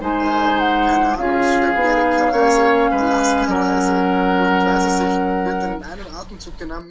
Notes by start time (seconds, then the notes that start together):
0.00 G#3 D#4 C5 G#5
0.58 F#5
1.17 C#4 F4 G#4 F5
1.74 B3 D#4
2.32 A#3 C#4 C#5
2.90 G#3 B4
3.47 F#3 A#4 F#5